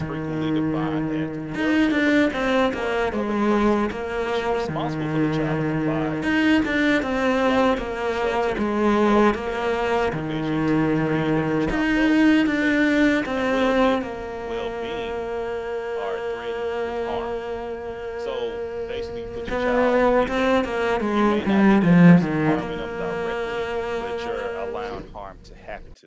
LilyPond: \new Staff \with { instrumentName = "cello" } { \time 4/4 \tempo 4 = 77 dis2 dis'8 d'8 c'8 ais8 | gis4 ais4 dis2 | dis'8 d'8 c'4 ais4 gis4 | ais4 dis2 dis'4 |
d'4 c'4 ais2~ | ais1~ | ais4 b4 c'8 ais8 gis8 g8 | f8 dis8 ais2. | }